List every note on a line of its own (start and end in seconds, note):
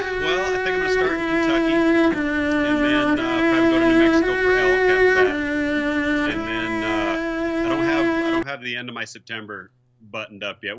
0.00 1.05 F#4
1.07 2.12 E4
2.13 3.17 D4
3.17 4.22 E4
4.22 5.26 F#4
5.26 6.31 D4
6.32 8.43 E4